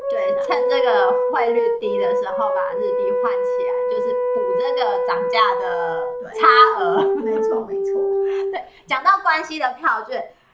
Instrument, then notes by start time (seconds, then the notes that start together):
horn
0.00 C#5
0.45 B4
1.36 A#4
1.81 B4
2.26 C#5
2.70 B4
6.32 A4
6.76 G4
7.20 A4
7.68 G4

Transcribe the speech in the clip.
对，趁这个汇率低的时候把日币换起来，就是补这个涨价的差额。没错，没错。对，讲到关西的票券，